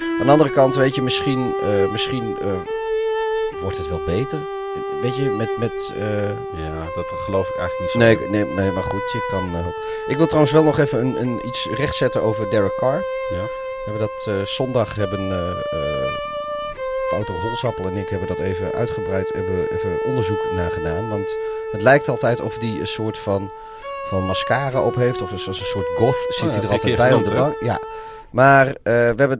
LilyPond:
\new Staff \with { instrumentName = "violin" } { \time 4/4 \tempo 4 = 68 e'8 fis'8 g'2 a'4 | g'2.~ g'8. c''16~ | c''4.~ c''16 b'4 a'4~ a'16~ | a'8. c''2.~ c''16~ |
c''4 d''2 c''8 ais'8 | a'1~ | a'2. cis''4 | fis'4 b'4 a'2 | }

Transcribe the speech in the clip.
Aan de andere kant, weet je, misschien, uh, misschien wordt het wel beter. Weet je, met... met Ja, dat geloof ik eigenlijk niet zo. Nee, nee, nee maar goed, je kan... ik wil trouwens wel nog even een, een, iets rechtzetten over Derek Carr. Ja. We hebben dat zondag hebben Wouter Holsappel en ik hebben dat even uitgebreid hebben even onderzoek naar gedaan. Want het lijkt altijd of die een soort van, van mascara op heeft. Of zoals een soort goth zit oh, hij er altijd bij genoemd, op de bank. Ja. Maar uh, we, hebben,